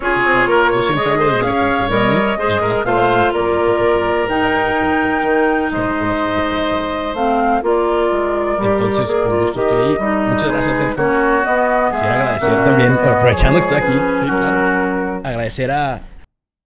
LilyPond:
<<
  \new Staff \with { instrumentName = "flute" } { \time 4/4 \tempo 4 = 126 cis''2 dis''4 f''4 | dis''2 f''4 d''4~ | d''4 g''2. | dis''2. f''4 |
d''1 | dis''2 b'4 cis''4 | dis''4 e''2 dis''4 | cis''4 b'4 ais'2 | }
  \new Staff \with { instrumentName = "oboe" } { \time 4/4 gis'4 ais'8 cis''4 c''8 cis''4~ | cis''4 c''8 ais'8 c''4 ais'4~ | ais'1 | c''1 |
ais'1~ | ais'2 gis'4 fis'4~ | fis'4 gis'4 fis'2 | gis'2 fis'2 | }
  \new Staff \with { instrumentName = "clarinet" } { \time 4/4 f'2 gis'2 | ais'4 gis'4 f'2~ | f'4 dis'2.~ | dis'2. c'4 |
f'2 g'4 gis'8 f'8 | g'4 dis'2 cis'4 | b2 cis'4 b4 | gis4 cis'2. | }
  \new Staff \with { instrumentName = "bassoon" } { \time 4/4 cis'8 c'8 ais4 gis4 cis'4 | g4 gis4 a4 ais4~ | ais4 dis'2 dis4 | gis2. a4 |
ais4 gis4 g4 ais4 | dis4 g4 gis4 ais4 | b4 gis4 ais4 b4 | f2 fis2 | }
>>